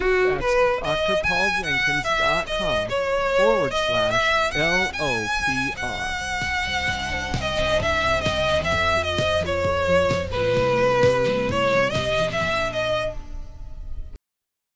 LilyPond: \new Staff \with { instrumentName = "violin" } { \time 4/4 \tempo 4 = 146 fis'4 b'4 dis''4 gis''4 | fis''4 e''4 dis''4 cis''4~ | cis''4 dis''4 e''4 fis''4 | gis''2 fis''2~ |
fis''2 dis''4 e''4 | dis''4 e''4 dis''4 cis''4~ | cis''4 b'2. | cis''4 dis''4 e''4 dis''4 | }